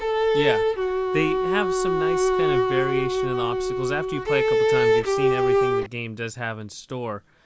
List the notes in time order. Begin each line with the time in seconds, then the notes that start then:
0.00 A4
0.75 F#4
4.26 A4
5.04 G4